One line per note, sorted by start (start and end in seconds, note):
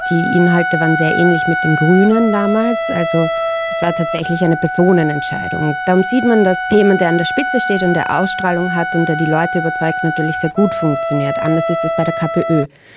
0.00 2.09 F#5
2.09 4.20 E5
4.21 10.53 F#5
10.54 12.65 E5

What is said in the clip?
Die Inhalte waren sehr ähnlich mit den Grünen damals, also es war tatsächlich eine Personenentscheidung. Darum sieht man, dass jemand, der an der Spitze steht und der Ausstrahlung hat und der die Leute überzeugt, natürlich sehr gut funktioniert. Anders ist es bei der KPÖ.